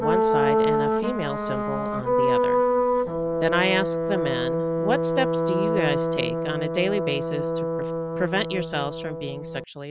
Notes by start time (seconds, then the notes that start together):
0.00 A3
1.01 G#3
2.03 B3
3.05 E3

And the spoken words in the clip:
one side and a female symbol on the other. Then I ask the men, What steps do you guys take on a daily basis to pre- prevent yourselves from being sexually